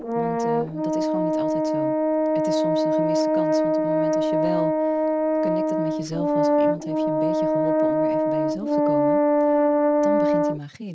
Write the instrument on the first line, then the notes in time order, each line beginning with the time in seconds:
horn
0.00 A#3
0.67 D#4
6.12 D4
6.79 D#4
8.60 D4